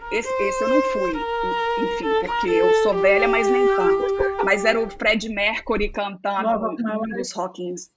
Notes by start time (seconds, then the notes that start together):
0.00 A#4
0.24 C5
1.13 A#4
2.02 A4
2.27 A#4
2.48 A4
2.92 G4